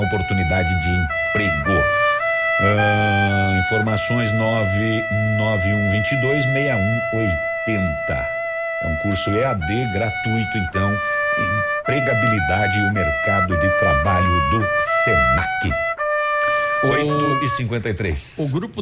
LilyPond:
\new Staff \with { instrumentName = "trumpet" } { \time 4/4 \tempo 4 = 109 fis''2 e''4 d''4 | e''4 g''4 fis''4 e''4~ | e''1~ | e''1~ |
e''4. fis''2 d''8~ | d''4. e''4 fis''4 e''8~ | e''8 d''4 cis''4 d''8 e''4 | fis''8 e''8 d''2 cis''4 | }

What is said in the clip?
oportunidade de emprego. Ah, informações 99122 6180. É um curso EAD gratuito, então, empregabilidade e o mercado de trabalho do Senac. 8 e 53. O grupo